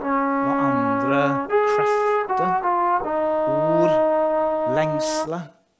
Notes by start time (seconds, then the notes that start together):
0.00 C#4
1.49 G#4
2.28 F#4
2.62 F4
3.04 D#4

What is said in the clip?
La andre krefter, ord, lengsler